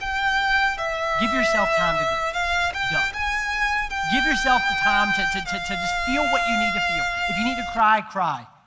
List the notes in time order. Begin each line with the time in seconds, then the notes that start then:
0.00 G5
0.77 E5
2.33 F5
2.73 G5
3.13 G#5
3.89 G5
5.45 F5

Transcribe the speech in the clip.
Give yourself time to grieve. Duh. Give yourself the time to, to, to, to, just feel what you need to feel. If you need to cry, cry.